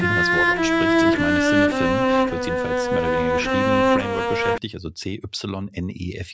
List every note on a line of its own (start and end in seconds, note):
0.00 0.57 F4
0.57 1.14 E4
1.16 1.70 D4
1.70 2.28 C4
2.28 3.44 B3
3.45 4.00 C4
4.00 4.57 A#3